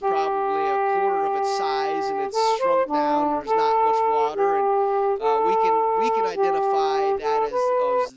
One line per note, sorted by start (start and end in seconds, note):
0.01 2.31 G4
2.32 2.58 A4
2.58 2.86 C5
2.86 3.43 D4
3.45 4.31 A4
4.32 5.18 G4
5.19 6.32 A4
6.32 7.19 G4
7.20 7.49 A4
7.50 8.08 B4